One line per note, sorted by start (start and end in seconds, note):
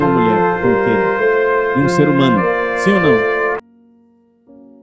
0.00 0.58 F3
0.00 3.59 F4
0.00 0.59 A4
0.00 2.36 C5
0.59 1.18 G3
0.59 1.19 A#4
1.18 1.78 A3
1.18 3.59 C5
1.80 2.39 F3
2.36 2.99 A#3
2.36 3.56 D5
3.02 3.60 A3